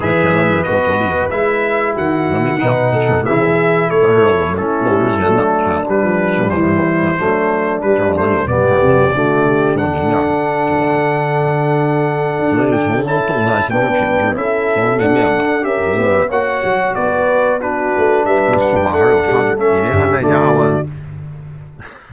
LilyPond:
<<
  \new Staff \with { instrumentName = "trumpet" } { \time 4/4 \tempo 4 = 92 e''4 dis''4 e''4 fis''4~ | fis''4 e''4 cis''4 a'4~ | a'4 b'4 c''2 | b'8 c''8 d''2 fis''4~ |
fis''2.~ fis''8 g''8 | a''4 g''4 e''4 fis''4 | e''4 fis''4 d''4 b'4 | e''8 fis''16 g''16 fis''4 e''4 d''4 | }
  \new Staff \with { instrumentName = "horn" } { \time 4/4 b'2. fis'4 | b'8 a'8 gis'4 a'4 e'4 | d'2 e'4 d'4~ | d'4 g'4 fis'8 g'8 a'4~ |
a'1~ | a'4 b'4 a'2 | ais'8 b'8 cis''4 b'4 fis'4 | b'4 a'4. g'8 fis'4 | }
  \new Staff \with { instrumentName = "trombone" } { \time 4/4 gis'4 fis'4 e'2 | dis'4 e'2 cis'4 | a4 g2 a4 | g8 a8 b4 a4 d'4~ |
d'1 | e'4 d'4 e'4 d'4 | g'4 fis'2 d'4~ | d'2 cis'4 a4 | }
  \new Staff \with { instrumentName = "tuba" } { \time 4/4 e4 b4 gis4 dis4 | b,4 e4 a4. g8 | fis4 g16 f8. e4 fis4 | g4 b,8 c8 d2~ |
d2. d'4 | cis'4 b4 cis'4 d'4 | cis'8 b8 ais8 fis8 b4. a8 | g4 a8 g8 a8 g,8 d4 | }
>>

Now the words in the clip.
还显得我们这车多利索，咱没必要，它确实漏了。但是呢，我们漏之前的拍了，修好之后再拍，正好咱有什么事儿，咱就说到明面上就完了。所以从动态行驶品质方方面面吧，我觉得，呃，这跟速跑还是有差距。你别看那家伙。